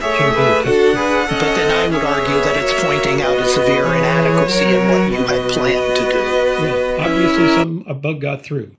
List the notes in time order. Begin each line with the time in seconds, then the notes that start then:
0.00 A3 G#4 C#5 E5
0.33 B4
0.62 D4 F#4 A4 F#5
0.94 G#4 B4
1.26 C#4 A4 D#5
1.62 C4
1.90 C#4 G#4 C#5 E5
2.23 B3
2.56 A#3 F#4
3.20 B3 B4 D#5
3.83 E3 G#4 C#5
4.47 F#3 F#4 A#4
5.10 B2 B4 D#5
5.73 B3
7.02 C#4 E4 E5
7.34 A#4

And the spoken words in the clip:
It shouldn't be your test program. But then I would argue that it's pointing out a severe inadequacy in what you had planned to do. Well, obviously some a bug got through.